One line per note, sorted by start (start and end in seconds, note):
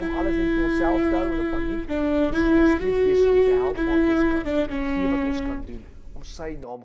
0.00 1.87 E4
1.88 2.33 D4
2.33 2.80 E4
2.80 3.73 F#4
3.76 4.44 E4
4.44 4.68 D4
4.69 5.62 C#4